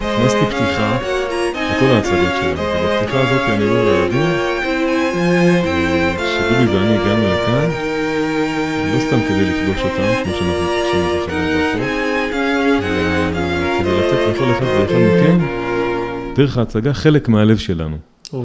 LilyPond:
<<
  \new Staff \with { instrumentName = "violin" } { \time 4/4 \tempo 4 = 117 dis''4 f''4 fis''8 ais''8 gis''4 | f''4 dis''4 f''4 cis''4 | g''4. gis''4. g''4 | f''4 d''2 g''4~ |
g''2.~ g''8 gis''8 | ais''2 fis''4 gis''4 | f''4 fis''4 f''4 dis''4 | cis''8 dis''8 c''4 ais'2 | }
  \new Staff \with { instrumentName = "violin" } { \time 4/4 c''4 cis''2 dis''4 | cis''4 c''4 cis''4 gis'4 | cis''4 c''2.~ | c''4 ais'2.~ |
ais'2. c''4 | d''2 ais'4 gis'4~ | gis'2~ gis'8 ais'8 c''4 | ais'8 c''8 a'4 f'2 | }
  \new Staff \with { instrumentName = "viola" } { \time 4/4 gis'2 fis'8 f'8 dis'4 | f'8 fis'8 gis'2 f'4~ | f'4 e'4 f'4 e'4 | f'2. dis'4~ |
dis'1 | f'2 dis'2 | cis'4 dis'4 f'2~ | f'8 fis'8 f'8 dis'8 cis'2 | }
  \new Staff \with { instrumentName = "cello" } { \time 4/4 gis4 cis'8 c'8 ais4 c'4 | cis'4 gis4 cis'4. c'8 | ais4 c'4 f4 c'4 | a4 ais4 ais,4 dis4~ |
dis2 dis'4 c'4 | ais2 dis'4 c'4 | cis'4 c'4 cis'4 a4 | ais8 dis8 f4 ais,2 | }
>>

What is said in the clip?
הכנסתי פתיחה לכל ההצגות שלנו, ובפתיחה הזאת אני אומר לילדים, אה, שדובי ואני הגענו לכאן לא סתם כדי לפגוש אותם, כמו שאנחנו פוגשים איזה חבר ברחוב, אלא כדי לתת לכל אחד ואחד מכם, דרך ההצגה, חלק מהלב שלנו.